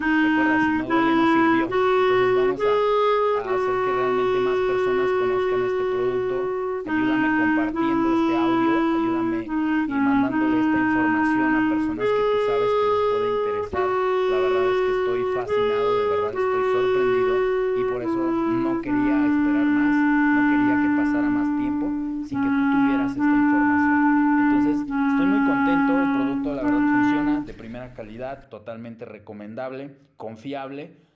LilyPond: \new Staff \with { instrumentName = "clarinet" } { \time 4/4 \tempo 4 = 70 dis'4 e'4 fis'4 gis'4 | fis'1 | dis'4 e'2 dis'8 cis'8 | dis'2 gis'2 |
fis'2 gis'4 fis'4~ | fis'4 e'4 d'2~ | d'2 cis'4 d'4~ | d'4 cis'2 d'4 | }